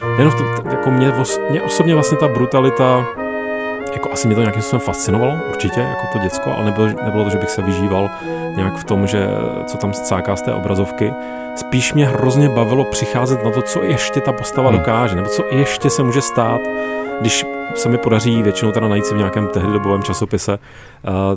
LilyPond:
<<
  \new Staff \with { instrumentName = "trumpet" } { \time 4/4 \tempo 4 = 95 d''4 ais'4 dis''2 | cis''4 dis''4 f''2 | fis''4 a''4 gis''4 fis''4 | gis''2 fis''2~ |
fis''2. gis''4~ | gis''4 dis''2 f''4 | dis''4 cis''4 dis''4 f''4~ | f''4 dis''2 cis''4 | }
  \new Staff \with { instrumentName = "horn" } { \time 4/4 ais'4 f'4 ais'4 c''4 | ais'4 gis'2. | a'8 b'8 cis''2 b'4~ | b'1~ |
b'2. c''4~ | c''2. cis''4 | c''4 ais'4 gis'2 | ais'2 gis'2 | }
  \new Staff \with { instrumentName = "trombone" } { \time 4/4 f'4 d'4 dis'8 d'8 c'4 | f'4 dis'4 cis'2~ | cis'4 fis'4 e'4 dis'4 | e'4 b8 cis'8 dis'2~ |
dis'1~ | dis'4 gis'2.~ | gis'8 fis'8 f'4 dis'4 cis'4~ | cis'2 c'4 f'4 | }
  \new Staff \with { instrumentName = "tuba" } { \time 4/4 ais,4 gis4 g4 a4 | ais4 c'4 cis'2 | a8 gis8 fis4 cis'4 b8 a8 | gis8 fis8 e4 b2~ |
b2. gis4~ | gis2. cis'4 | gis4 ais4 c'4 cis'4 | ais4 fis4 gis4 cis4 | }
>>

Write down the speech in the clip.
nejenom to, jako mě, mě osobně vlastně ta brutalita, jako asi mě to nějakým způsobem fascinovalo, určitě, jako to děcko, ale nebylo, nebylo to, že bych se vyžíval nějak v tom, že co tam cáká z té obrazovky. Spíš mě hrozně bavilo přicházet na to, co ještě ta postava hmm. dokáže, nebo co ještě se může stát když se mi podaří většinou teda najít si v nějakém tehdy dobovém časopise eh,